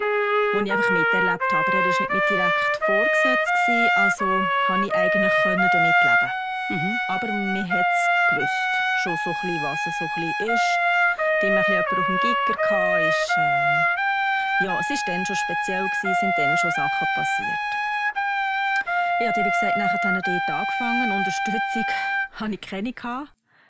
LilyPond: \new Staff \with { instrumentName = "trumpet" } { \time 4/4 \tempo 4 = 86 gis'4 ais'4 c''4 d''4 | dis''4 f''4 cis''4 dis''4 | f''4 fis''2 f''4 | fis''4 gis''2 f''4 |
dis''4 cis''4 dis''4 f''4 | g''4 gis''2 f''4 | g''4 gis''4 g''4 f''4~ | f''4 g''2. | }